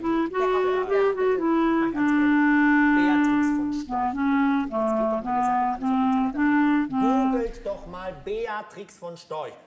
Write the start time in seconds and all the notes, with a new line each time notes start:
0.00 E4
0.30 F#4
0.86 G4
1.14 F#4
1.38 E4
1.92 D4
3.86 B3
4.12 C#4
4.68 A3
5.22 B3
5.78 C4
6.33 D4
6.88 C4